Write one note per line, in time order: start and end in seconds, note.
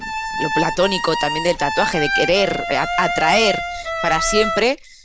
0.00 0.77 A5
0.78 1.55 A#5
1.58 1.92 A5
1.92 2.30 G5
2.34 3.84 F5
3.84 4.61 E5